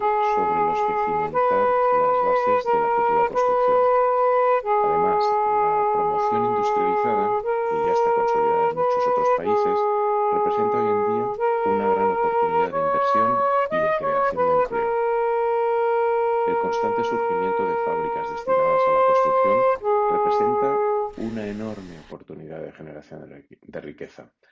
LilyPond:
\new Staff \with { instrumentName = "saxophone" } { \time 4/4 \tempo 4 = 91 gis'2 b'2 | ais'4 b'2 gis'4~ | gis'2.~ gis'16 ais'8.~ | ais'4~ ais'16 b'4 gis'4.~ gis'16~ |
gis'4~ gis'16 ais'2 cis''8.~ | cis''8. dis''8 cis''8 b'8 ais'4.~ ais'16~ | ais'1 | c''2 gis'2 | }